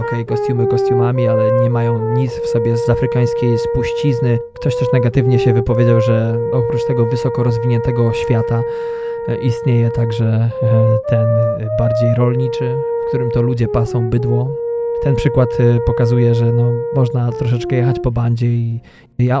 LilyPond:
\new Staff \with { instrumentName = "horn" } { \time 4/4 \tempo 4 = 106 ais'8 gis'8 g'4 c''4 ais'8 a'8 | ais'1 | b'4 g'4 c''4 ais'4~ | ais'1~ |
ais'2~ ais'8 c''4 d''8~ | d''8 dis''4 ais'2~ ais'8 | gis'8 fis'8 gis'8 ais'2~ ais'8~ | ais'2~ ais'8 a'8 f'4 | }